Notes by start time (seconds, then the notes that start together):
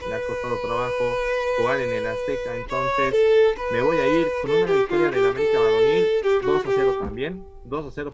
0.00 B4
2.69 C#5
3.11 A4
3.56 B4
4.46 A4
4.67 G4
4.89 F4
5.13 G4
5.37 A4
6.23 G4
6.42 F#4
6.65 G4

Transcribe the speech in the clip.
le ha costado trabajo jugar en el Azteca. Entonces, me voy a ir con una victoria del América Varonil, 2 a 0 también, 2 a 0